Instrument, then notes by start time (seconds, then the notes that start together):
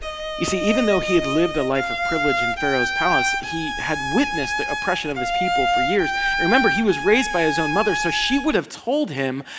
violin
0.02 D#5
1.75 F5
2.56 G5
3.42 G#5
5.15 F5
5.98 G5
6.88 G#5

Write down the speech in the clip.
You see, even though he had lived a life of privilege in Pharaoh's palace, he had witnessed the oppression of his people for years. And remember, he was raised by his own mother, so she would have told him